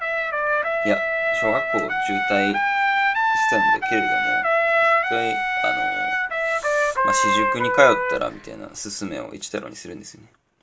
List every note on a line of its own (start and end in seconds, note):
0.00 0.31 E5
0.31 0.63 D5
0.63 1.89 E5
1.89 2.52 F#5
2.53 3.15 G5
3.15 3.78 A5
3.81 4.43 F#5
4.43 5.03 E5
5.03 6.29 F#5
6.30 6.61 E5
6.62 6.94 D5
6.96 7.59 C5
7.59 8.22 B4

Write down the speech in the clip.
いや小学校中退したんだけれども一回あのまあ私塾に通ったらみたいな勧めを一太郎にするんですよね。